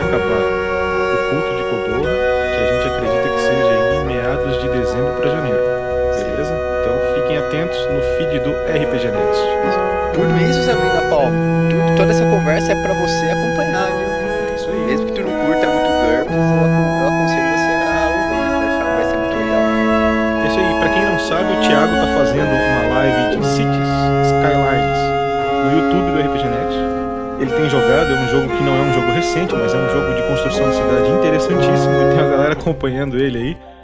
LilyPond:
<<
  \new Staff \with { instrumentName = "violin" } { \time 4/4 \tempo 4 = 59 cis''2 dis''4 cis''4 | dis''1~ | dis''2 fis''4 gis''4~ | gis''2. fis''4 |
gis''2. e''4 | gis''4 fis''4 gis''8 fis''8 f''4~ | f''2. fis''4 | f''4 dis''2 cis''4 | }
  \new Staff \with { instrumentName = "clarinet" } { \time 4/4 ais'2 b'4 cis''4 | b'1~ | b'1~ | b'1~ |
b'2 cis''2~ | cis''2 c''4 gis'4~ | gis'2. ais'4 | f'4 ais'4 gis'2 | }
  \new Staff \with { instrumentName = "horn" } { \time 4/4 fis'1~ | fis'1~ | fis'4 gis'4 fis'4 e'4~ | e'2. dis'4 |
e'1~ | e'4 dis'8 cis'8 dis'4 cis'4~ | cis'1~ | cis'2 c'4 f'4 | }
  \new Staff \with { instrumentName = "double bass" } { \time 4/4 fis2 b4 ais4 | b1~ | b8 ais8 gis8 fis8 e8 dis8 e4~ | e4. fis8 gis8 a8 b4 |
e4 e'8 dis'8 cis'8 b8 a4~ | a8 gis8 a4 gis4 cis4~ | cis4 cis'4 c'4 ais4 | gis4 fis4 gis4 cis4 | }
>>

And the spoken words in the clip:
acabar o culto de Coborra, que a gente acredita que seja aí em meados de dezembro para janeiro. Beleza? Então fiquem atentos no feed do RPG Next. Isso. Tudo isso, Sabrina Palma, tudo, toda essa conversa é pra você acompanhar, viu? É isso aí. Mesmo que tu não curta muito GURPS, eu, acon- eu aconselho você a ouvir. Vai, ficar, vai ser muito legal. É isso aí. Pra quem não sabe, o Thiago tá fazendo uma live de Cities, Skylines, no YouTube do RPG Next. Ele tem jogado, é um jogo que não é um jogo recente, mas é um jogo de construção de cidade interessantíssimo e tem a galera acompanhando ele aí.